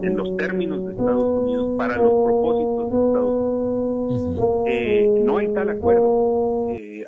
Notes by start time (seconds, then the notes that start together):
0.00 F#3
0.98 B3
1.95 A#3
2.90 B3
4.37 A#3
4.83 G#3
5.82 A#3